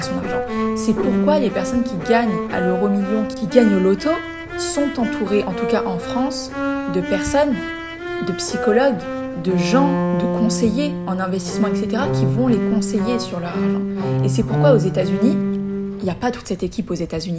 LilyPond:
\new Staff \with { instrumentName = "double bass" } { \time 4/4 \tempo 4 = 120 c'8 b8 a4 g4 c'4 | b8 a8 b4 c'4 d'4 | e'4 f'8 e'8 d'8 c'8 ais4 | c'4 cis'4 d'4 e'4 |
f'4 b4 c'4 f4~ | f2. g4 | c4 g4 fis4 g4 | c4 d4 g2 | }